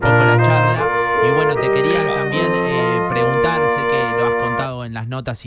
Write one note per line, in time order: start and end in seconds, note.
0.00 0.78 A#2
0.00 0.38 D4
0.00 0.78 F4
0.00 0.38 A#4
0.38 0.77 D#4
0.38 0.76 C5
0.76 1.16 A#3
0.76 1.54 F4
0.76 2.32 A#4
0.76 1.54 D5
1.16 1.55 A3
1.54 2.35 G3
1.54 2.31 G4
1.54 3.10 D#5
2.31 3.12 F3
2.31 2.69 C4
2.31 3.10 A4
2.70 4.65 F4
3.10 4.66 A#3
3.10 4.66 A#4
3.10 4.66 D5